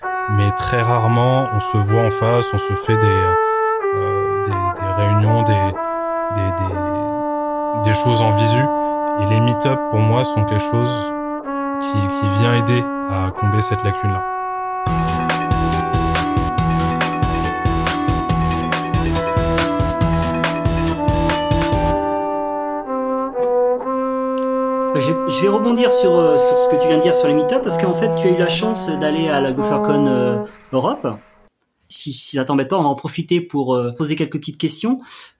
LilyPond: \new Staff \with { instrumentName = "trombone" } { \time 4/4 \tempo 4 = 63 fis'2 g'4 a'4 | g'8. f'16 e'8 d'8 e'4 d'4~ | d'1 | cis'2 fis'2~ |
fis'1 | e'2 d'2 | c'8 b8 c'2 b4~ | b4 e4 fis4 gis4 | }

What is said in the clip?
Mais très rarement, on se voit en face, on se fait des, euh, des, des, réunions, des, des, des, choses en visu. Et les meet-up, pour moi, sont quelque chose qui, qui vient aider à combler cette lacune-là. Bah, je vais rebondir sur, euh, sur ce que tu viens de dire sur les meet parce qu'en fait, tu as eu la chance d'aller à la GopherCon euh, Europe. Si, si ça t'embête pas, on va en profiter pour euh, poser quelques petites questions.